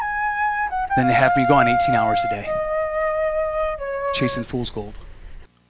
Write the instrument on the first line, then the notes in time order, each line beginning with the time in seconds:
flute
0.00 G#5
0.69 F#5
0.89 G5
1.01 F5
2.43 D#5
3.77 C#5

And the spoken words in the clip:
than to have me gone 18 hours a day chasing fool's gold.